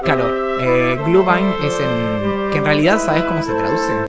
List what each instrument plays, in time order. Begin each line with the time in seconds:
0.00 bassoon C4, clarinet G4, flute E5, oboe E5
0.15 oboe D#5
0.35 oboe E5
0.62 bassoon B3, clarinet E4, oboe D5
0.96 bassoon A3, clarinet A4, oboe C5
1.25 bassoon G3
1.56 bassoon F3, flute D5
2.20 bassoon G3, clarinet G4
2.82 bassoon G#3, clarinet E4, oboe B4, flute E5
3.45 bassoon A3, oboe A4, flute C5